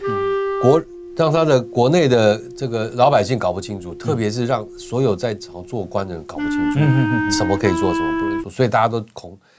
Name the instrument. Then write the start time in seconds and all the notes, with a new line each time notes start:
clarinet
0.00 G4
0.81 F4
6.35 D4
6.77 D#4
7.61 E4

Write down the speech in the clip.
嗯，国。让他的国内的这个老百姓搞不清楚，特别是让所有在朝做官的人搞不清楚，什么可以做，什么不能做，所以大家都恐